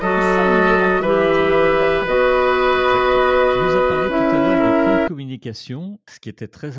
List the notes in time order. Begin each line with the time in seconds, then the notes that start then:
0.00 F#3 F#4 A4 D#5
1.00 E3 G4 B4 E5
2.06 B3 F#4 D#5
4.07 C#4 E4 E5
4.58 A#4